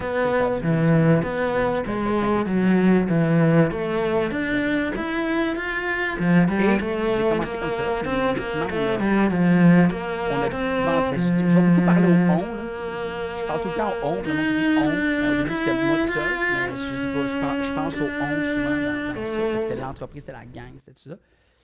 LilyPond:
\new Staff \with { instrumentName = "cello" } { \time 4/4 \tempo 4 = 97 b4 e4 b4 gis4 | fis4 e4 a4 d'4 | e'4 f'4 f8 g8 a4 | ais4 c'8 ais8 a8 g8 f4 |
ais4 c'4 f2 | ais2. dis'4 | d'4 e'4 f'4 cis'4~ | cis'4 d'2 a4 | }